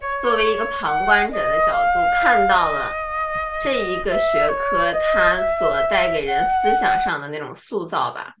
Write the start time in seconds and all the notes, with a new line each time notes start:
0.01 C#5
0.84 F#5
1.31 D#5
1.72 F5
2.57 D#5
4.10 E5
4.47 C#5
4.91 D#5
5.35 E5
6.25 F#5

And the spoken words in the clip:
作为一个旁观者的角度看到了这一个学科它所带给人思想上的那种塑造吧。